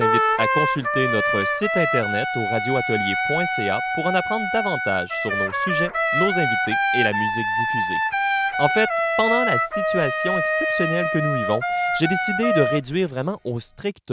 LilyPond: \new Staff \with { instrumentName = "trumpet" } { \time 4/4 \tempo 4 = 150 a'4 c''4 d''2 | e''4 fis''2.~ | fis''1~ | fis''8. e''8 d''8 cis''8 d''8 e''4 fis''16~ |
fis''8. g''4 a''2~ a''16~ | a''16 g''4 fis''4 e''4.~ e''16~ | e''16 dis''2.~ dis''8.~ | dis''4 f''4 fis''4 dis''4 | }